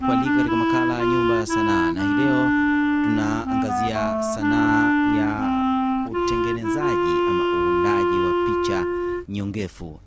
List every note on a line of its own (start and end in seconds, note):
0.00 0.24 C4
0.24 0.46 D4
0.46 0.95 E4
0.96 1.45 F4
1.46 1.95 E4
1.95 3.41 D4
3.43 3.66 C4
3.66 3.90 B3
3.91 4.39 A3
4.39 5.35 D4
5.35 6.09 C4
6.10 6.59 F4
6.60 6.79 E4
6.79 9.23 F4